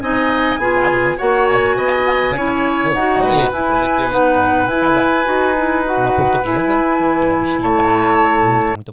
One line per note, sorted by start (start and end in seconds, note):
0.00 0.58 C4
0.00 0.59 D#4
0.00 0.59 D#5
0.00 1.17 G#5
0.58 1.16 B3
0.58 1.17 F4
0.58 1.17 G#4
1.17 1.77 A#3
1.17 2.34 F#4
1.17 1.75 C#5
1.17 1.46 F#5
1.46 2.92 G#5
1.76 2.34 B3
1.76 2.35 D#5
2.34 2.92 C#4
2.34 2.95 E4
2.34 3.23 C#5
2.92 3.51 D#4
2.92 3.52 F#4
2.92 3.50 F#5
3.23 7.59 B4
3.52 4.10 E4
3.52 4.11 G#5
4.10 4.66 B3
4.10 4.68 D#4
4.10 4.67 F#5
4.66 5.25 E4
4.66 5.24 E4
4.66 5.83 G#5
5.24 6.43 D#4
5.24 5.54 F#4
5.57 5.84 E4
5.84 6.43 F#4
5.84 6.45 F#5
6.43 8.75 E4
6.43 6.99 E4
6.43 7.61 G#5
6.99 7.57 E3
7.61 8.75 A3
7.61 8.75 C#5
7.61 8.75 A5